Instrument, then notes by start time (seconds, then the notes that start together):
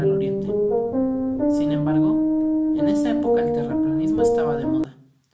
tuba
0.00 G3
0.47 G#3
0.70 A#3
0.92 C4
1.38 D4
1.85 D#4
2.77 D4
3.24 A#3
3.69 D#4
4.17 A#3
4.63 D#4